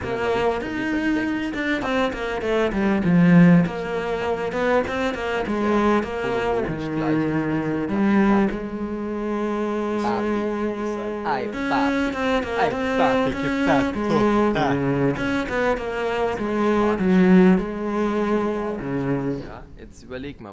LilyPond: \new Staff \with { instrumentName = "cello" } { \time 4/4 \tempo 4 = 99 ais4 dis'4. d'8 c'8 ais8 | a8 g8 f4 ais4. b8 | c'8 ais8 gis4 ais4 dis4~ | dis4 g4 gis2~ |
gis2. cis'4 | c'8 ais8 c'4 cis'4 gis4 | cis4 cis'8 b8 ais4 gis4 | fis4 gis2 cis4 | }